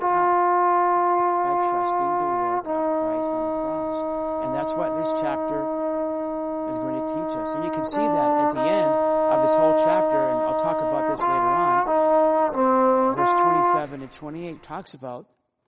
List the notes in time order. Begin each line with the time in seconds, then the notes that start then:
0.00 F4
2.64 D#4
7.91 D4
8.54 D#4
11.20 F4
11.86 D#4
12.52 C4
13.17 F4